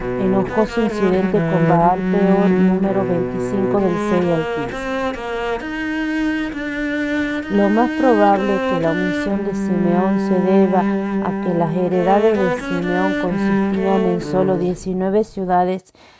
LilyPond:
\new Staff \with { instrumentName = "cello" } { \time 4/4 \tempo 4 = 131 b,4 b8 ais8 gis8 fis8 e4 | fis2~ fis16 b,4.~ b,16~ | b,16 gis4 ais4 c'4 ais8.~ | ais16 dis'2 d'4.~ d'16~ |
d'16 dis'2 c'4 d'8.~ | d'16 g2.~ g8.~ | g2 a4 b8 cis'8 | d'4 g4 a4 d4 | }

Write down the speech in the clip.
enojoso incidente con Baal Peor número 25 del 6 al 15. Lo más probable que la omisión de Simeón se deba a que las heredades de Simeón consistían en solo 19 ciudades